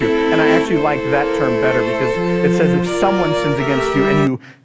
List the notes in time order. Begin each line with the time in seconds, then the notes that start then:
0.00 A3 C4 E4 A4
0.68 E4 A4 C5
1.07 A#3
1.42 A3
2.14 F3 F4
2.83 A#3 A#4 D5
3.57 A3 G4 E5
3.93 G3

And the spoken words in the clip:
you. And I actually like that term better because it says if someone sins against you and you